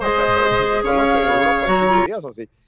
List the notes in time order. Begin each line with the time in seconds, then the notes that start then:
0.00 G#3 G#4 C5 D#5
0.83 C#4 C#5 F5
1.27 C#3
1.65 F#3 F#4 A#5
1.87 F4